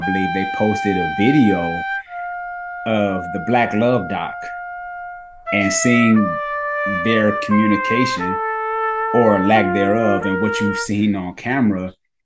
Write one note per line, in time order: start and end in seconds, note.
0.00 2.05 G5
2.05 5.45 F5
5.45 6.14 E5
6.15 7.50 D5
7.50 8.18 C5
8.18 9.55 A4
9.55 10.21 F4
10.21 10.89 A#4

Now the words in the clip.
believe they posted a video of the Black Love doc and seeing their communication or lack thereof and what you've seen on camera